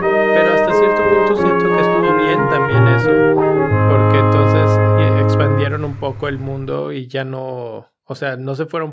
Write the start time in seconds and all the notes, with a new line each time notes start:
0.00 G3 D#4 A#4 D#5
0.68 G#3 G#4 C5
1.04 G3
1.36 F3 C#4 C#5
1.69 D#4
2.02 D#3 F4 C5
2.36 C#3 A#4
2.71 A#2 C#4 G4
2.85 F4
3.00 D#3 A#3
3.06 G4
3.39 D#4 G#4
3.55 C#4
3.68 G#2 C4 D#4